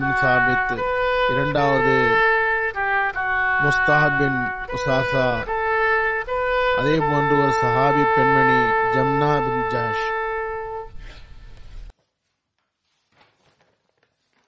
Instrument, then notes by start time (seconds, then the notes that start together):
oboe
0.00 F#4
0.76 B4
1.57 A4
2.74 G4
3.14 F#4
4.68 B4
5.47 A4
6.27 B4
6.99 A4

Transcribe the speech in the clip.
பின் சாபித் இரண்டாவது முஸ்தாபின் உசாசா அதே போன்று ஒரு சஹாபி பெண்மணி ஜம்னா பின் ஜஹஷ்.